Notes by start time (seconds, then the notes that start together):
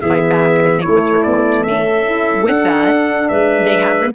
0.00 E3 B3 G#4 E5
0.81 A3 E4 C#5
1.22 B3 D5
1.63 C#4 A4 E5
2.05 E4
2.46 D4 F#5
3.28 G#3 B4 E5